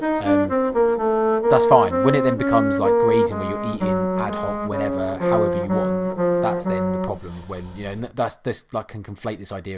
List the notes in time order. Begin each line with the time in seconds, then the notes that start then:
0.00 D#4
0.24 D4
0.49 C4
0.73 A#3
0.97 A3
1.41 A#3
1.89 C4
2.36 C#4
2.82 A#3
3.29 G#3
3.79 F#3
4.26 G#3
4.69 C#3
5.19 F3
5.68 F#3
6.16 F3
6.64 F#3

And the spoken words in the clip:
Um, that's fine. When it then becomes like grazing, where you're eating ad hoc whenever, however you want, that's then the problem of when you know that's this like can conflate this idea